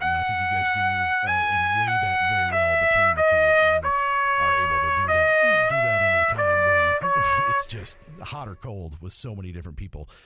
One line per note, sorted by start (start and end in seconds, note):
0.00 1.27 F#5
1.27 1.87 G#5
1.87 2.51 F#5
2.51 3.15 E5
3.16 3.80 D#5
3.83 5.07 C#5
5.07 5.70 D#5
5.70 6.34 E5
6.37 7.01 D5
7.02 7.65 C#5